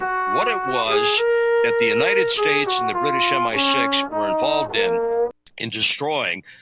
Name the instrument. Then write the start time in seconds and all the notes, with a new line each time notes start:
trombone
0.00 F#4
0.89 G#4
1.17 A#4
2.37 G#4
2.66 F#4
2.94 F4
3.54 C#4
4.10 D#4
4.72 A#3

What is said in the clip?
what it was that the United States and the British MI6 were involved in in destroying